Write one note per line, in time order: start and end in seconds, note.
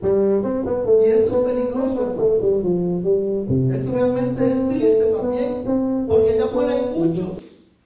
0.02 0.43 G3
0.43 0.65 C4
0.65 0.85 B3
0.85 1.28 A3
1.31 1.74 B3
1.74 1.95 C4
1.95 2.16 B3
2.18 2.40 A3
2.41 2.63 G3
2.63 3.03 F3
3.03 3.47 G3
3.48 3.92 C3
3.92 4.36 B3
4.37 4.79 C4
4.79 5.21 A3
5.21 5.64 B3
5.65 6.08 C4
6.08 6.51 A3
6.52 6.95 B3
6.95 7.15 E3
7.15 7.36 F#3